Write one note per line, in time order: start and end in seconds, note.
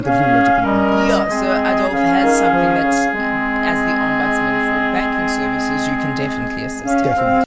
0.00 0.62 C#4
0.00 1.27 C#4
0.00 0.62 G#4
0.00 0.65 F5
0.62 1.26 G3
0.62 1.24 A#4
0.62 1.89 D#5
1.28 1.89 G#3
1.28 1.90 C4
1.28 7.44 G#4
1.90 2.21 C#3
1.90 3.13 C#4
1.90 3.13 F5
2.21 2.51 D#3
2.51 2.81 F3
2.81 3.12 C#3
3.12 6.83 G#3
3.12 6.84 C4
3.12 6.84 D#5
6.84 7.14 C#4
6.84 7.15 C#4
6.84 7.44 F5
7.15 7.44 C4